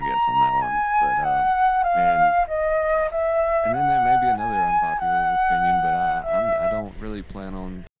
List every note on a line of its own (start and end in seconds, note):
0.00 0.61 A#5
0.61 1.23 G#5
1.23 1.83 F#5
1.83 2.46 F5
2.47 3.09 D#5
3.11 3.73 E5
3.73 4.36 F#5
4.37 4.98 G#5
4.98 6.22 F#5
6.22 6.85 E5